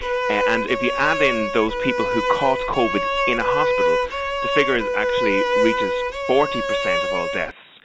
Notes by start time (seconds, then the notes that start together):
0.01 B4
0.67 C#5
1.68 B4
2.73 C#5
3.39 B4
4.10 C#5
4.78 B4
6.11 C#5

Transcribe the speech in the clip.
Uh, and if you add in those people who caught COVID in a hospital, the figure actually reaches 40% of all deaths